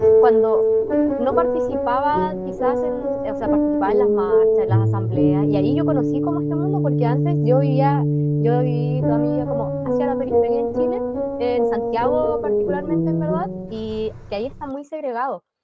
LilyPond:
\new Staff \with { instrumentName = "tuba" } { \time 4/4 \tempo 4 = 140 a2 d'8 cis'8 b4 | cis'4 fis4 b4 cis'4 | d'4 gis4 a4 a,4 | d1~ |
d1~ | d4 d'4 cis'4 b4 | ais4 b4 cis'4 ais4 | b8 ais8 gis8 fis8 e4 fis4 | }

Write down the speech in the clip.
cuando no participaba quizás en, o sea, participaba en las marchas, en las asambleas, y ahí yo conocí como este mundo, porque antes yo vivía, yo viví toda mi vida como hacia la periferia en Chile, en Santiago particularmente, en verdad, y que ahí está muy segregado.